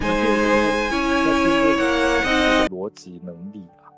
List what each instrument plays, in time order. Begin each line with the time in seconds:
0.00 cello G#3, viola D#4, violin C5 G#5
0.90 cello C#4, viola E4, violin C#5
1.77 cello A#3, violin F#5
2.23 cello C4, viola D#4, violin D#5